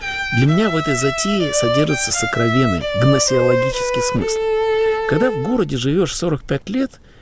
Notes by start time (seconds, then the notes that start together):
0.00 G5
0.48 E5
1.40 D5
1.88 G5
2.13 F5
2.33 E5
2.81 D5
3.27 C5
3.72 B4
4.20 A4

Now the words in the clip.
Для меня в этой затее содержится сокровенный гносеологический смысл. Когда в городе живешь 45 лет,